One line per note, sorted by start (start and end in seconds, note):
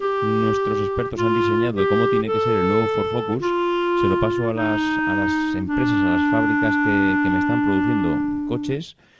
0.00 1.13 G4
1.15 1.71 F4
1.73 2.24 G4
2.24 3.38 A4
3.39 4.52 F4
4.54 5.65 D#4
5.65 8.76 D4